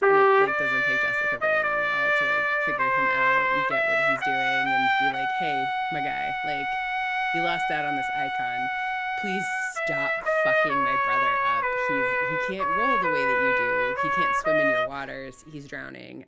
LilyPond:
\new Staff \with { instrumentName = "trumpet" } { \time 4/4 \tempo 4 = 129 g'4 d''2 dis''8 d''8~ | d''2 c''2 | e''4 fis''4 g''4 fis''4~ | fis''1~ |
fis''1~ | fis''4 e''4 dis''4 cis''4~ | cis''4 b'2 cis''4 | b'2 cis''4 dis''4 | }